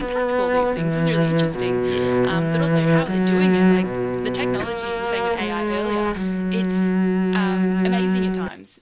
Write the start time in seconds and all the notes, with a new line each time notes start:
0.00 B3
0.76 E3
1.54 B2
2.29 E3
3.07 F#3
3.83 B2
4.63 A#3
5.38 G#3
6.15 F#3